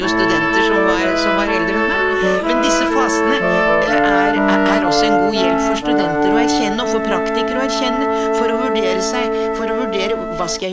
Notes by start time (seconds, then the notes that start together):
0.00 A2 E4 A4 C#5
0.47 A3
0.73 D5
0.97 G#3 B4 E5
1.44 A3 A4 C#5
1.92 G#3 F#4
2.21 F#3 D5
2.39 G#3 E4 B4 E5
2.88 A3 A4 C#5
3.38 F3 A3 D5
3.65 E3
3.86 D3 D4 F5
4.34 G3 A#4 E5
4.81 D3 A4 F5
5.31 A3 C#4 E5
5.80 D3 D4 F#5
6.74 A3 C#4 E5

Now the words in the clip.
jo studenter som var, som var eldre enn meg. Men disse fasene er, er også en god hjelp for studenter å erkjenne, og for praktikere å erkjenne, for å vurdere seg, for å vurdere hva skal